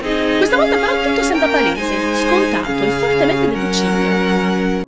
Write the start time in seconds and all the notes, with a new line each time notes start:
0.00 C4 D#4 G#4 D#5
0.46 C#4 F5
1.33 A#3 A#4 G5
1.75 G#3 D#4 C5 G#5
2.63 C#3 C#4 G#4 F5
3.53 F#3 A#4 F#5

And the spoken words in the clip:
Questa volta però tutto sembra palese, scontato e fortemente deducibile.